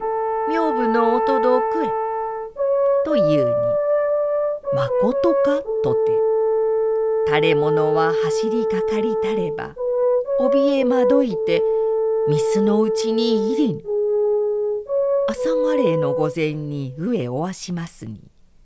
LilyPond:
\new Staff \with { instrumentName = "horn" } { \time 4/4 \tempo 4 = 117 a'1~ | a'4 cis''4 d''2~ | d''4 cis''8 b'8 cis''4 a'4~ | a'1~ |
a'2. b'4 | cis''4 b'4 a'2~ | a'2. gis'4~ | gis'4 cis''4 b'2 | }